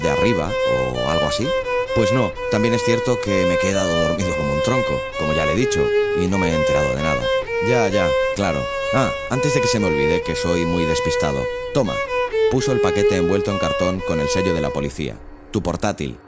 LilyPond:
\new Staff \with { instrumentName = "violin" } { \time 4/4 \tempo 4 = 129 b'4 c''4 d''4 c''8 b'8 | c''4 b'2 c''4 | d''4 c''2 cis''4 | gis'4. ais'8 c''4 cis''8 c''8 |
ais'4 c''4 cis''2 | b'4 ais'4 b'2~ | b'4. cis''8 b'8 a'8 gis'4~ | gis'4 cis''4 b'2 | }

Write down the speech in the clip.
de arriba o algo así? Pues no, también es cierto que me he quedado dormido como un tronco, como ya le he dicho, y no me he enterado de nada. Ya, ya, claro. Ah, antes de que se me olvide que soy muy despistado. Toma, puso el paquete envuelto en cartón con el sello de la policía. Tu portátil,